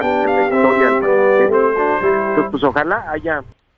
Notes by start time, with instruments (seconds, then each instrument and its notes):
0.00 tuba B3, trombone D4, horn G4, trumpet G5
0.26 trumpet F5
0.50 tuba C4, trombone C4, trumpet E5
1.01 tuba G3, trombone B3, trumpet D5
1.47 tuba A3, trombone C4, trumpet C5
1.74 trombone D4, horn F#4
2.01 tuba G3, trombone E4, horn G4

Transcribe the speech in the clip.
antes en la historia al magisterio. Entonces, pues ojalá haya